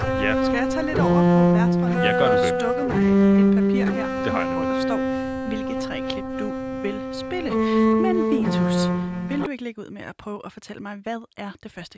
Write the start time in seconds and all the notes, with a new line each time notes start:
0.00 C4
0.97 F3
1.94 B3
2.91 G3
3.89 C4
7.50 A3
8.45 F3